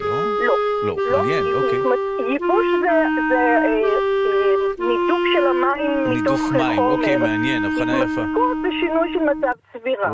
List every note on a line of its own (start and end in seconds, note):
0.00 0.94 G#4
0.94 2.37 G4
2.39 2.85 F4
2.85 3.80 D#4
3.80 4.75 G4
4.77 5.72 F4
5.74 9.52 D#4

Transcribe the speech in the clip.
לא? לא. לא, לא מעניין, אוקיי. ייבוש זה, זה אה, אה, נידוף של המים מתוך נידוף חומר. מים, אוקיי, מעניין, הבחנה יפה. התמצקות זה שינוי של מצב צבירה.